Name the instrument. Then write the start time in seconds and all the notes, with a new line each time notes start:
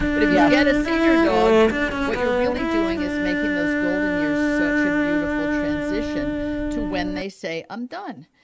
cello
0.00 D4
0.85 E4
1.27 A3
1.70 D4
1.91 C#4
2.14 B3
2.56 E4
2.96 D4